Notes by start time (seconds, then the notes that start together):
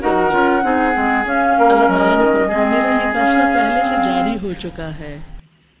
0.00 D#4 F#4 A#4 F#5
0.30 C#4 F4
0.62 C4 D#4 G#4
0.92 G#3 C4
1.24 C#4 F5
1.58 A#3 A#4
1.88 F#3 D#5
2.16 D#3
2.47 G#3 C4 G#4
3.12 C#3 C#4 F5
3.76 C4